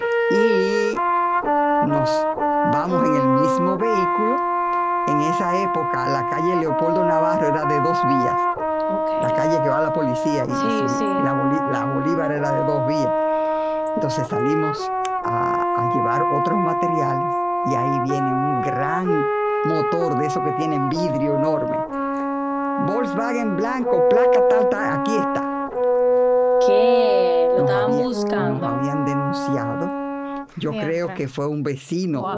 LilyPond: \new Staff \with { instrumentName = "trombone" } { \time 4/4 \tempo 4 = 63 ais'4 f'8 d'8 dis'8 d'8 c'4 | f'2. dis'4 | f'4 dis'2 cis'4~ | cis'4 dis'2 gis'8 fis'8 |
f'2. fis'4 | gis'4 fis'4 dis'4 cis'4~ | cis'4 b4 cis'4 b4~ | b4. gis8 cis'2 | }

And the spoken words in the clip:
Y nos vamos en el mismo vehículo. En esa época la calle Leopoldo Navarro era de dos vías. La calle que va a la policía y, Sí, y sí. y la, Bolí- la Bolívar era de dos vías. Entonces salimos a, a llevar otros materiales y ahí viene un gran motor de esos que tienen vidrio enorme. Volkswagen blanco, placa tal, tal, aquí está. ¿Qué? Lo Nos estaban había- buscando. Nos habían denunciado. Yo creo que fue un vecino Wow.